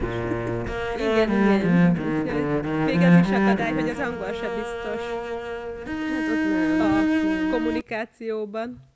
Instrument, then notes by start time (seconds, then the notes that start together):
cello
0.01 A#2
0.67 A#3
0.99 A3
1.27 G3
1.63 F3
1.97 D#3
2.31 D3
2.63 D#3
2.93 F3
3.24 G3
3.59 D#3
3.93 A#3
5.86 D#4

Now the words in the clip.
is. igen, igen. Úgyhogy még ez is akadály, hogy az angol se biztos. Hát ott nem. A ott nem. kommunikációban.